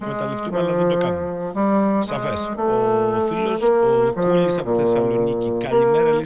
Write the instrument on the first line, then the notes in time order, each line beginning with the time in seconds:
bassoon
0.00 G#3
0.51 F3
1.54 G3
2.06 G#3
2.56 A3
3.60 A#3
4.15 F3
4.63 A#2
5.70 A#3